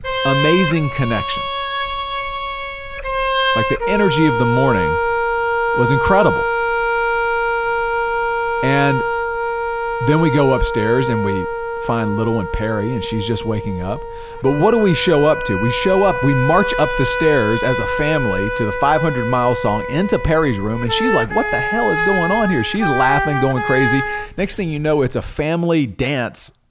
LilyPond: \new Staff \with { instrumentName = "oboe" } { \time 4/4 \tempo 4 = 79 c''4 cis''2. | c''4 ais'2.~ | ais'1~ | ais'1~ |
ais'2. b'4~ | b'1~ | b'2.~ b'8 a'8 | gis'2 g'4 gis'4 | }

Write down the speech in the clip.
amazing connection. Like the energy of the morning was incredible. And then we go upstairs and we find Little and Perry, and she's just waking up. But what do we show up to? We show up, we march up the stairs as a family to the 500 mile song into Perry's room, and she's like, What the hell is going on here? She's laughing, going crazy. Next thing you know, it's a family dance